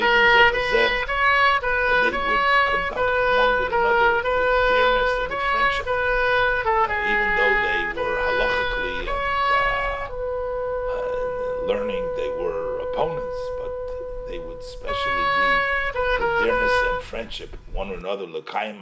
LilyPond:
\new Staff \with { instrumentName = "oboe" } { \time 4/4 \tempo 4 = 113 ais'4 b'4 cis''4 b'4 | cis''4. b'4. ais'4 | b'2 cis''4 b'4~ | b'8 a'8 gis'2 b'4~ |
b'4 cis''2 b'4~ | b'1~ | b'1 | cis''2 b'8 ais'8 b'4 | }